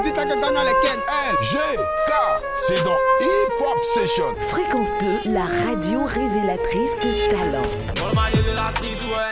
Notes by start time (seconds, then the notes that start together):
0.00 G#4
0.45 C5
0.87 C#5
1.74 D#5
2.41 C#5
2.61 C5
3.48 A#4
4.36 G#4
5.23 F#4
5.46 F4
5.65 D#4
6.11 G#4
6.56 A#4
6.96 G#4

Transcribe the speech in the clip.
Dites-leur que gagnent les Ken. L, G, K. C'est dans Hip Hop Session. Fréquence 2, la radio révélatrice de talent.